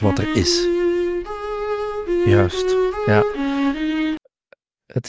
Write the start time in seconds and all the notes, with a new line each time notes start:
0.01 C#4
0.20 D#4
0.41 F4
1.25 G#4
2.06 F4
2.52 F#4
2.92 G#4
3.34 C#4
3.74 D#4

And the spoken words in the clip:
wat er is. Juist, ja. Het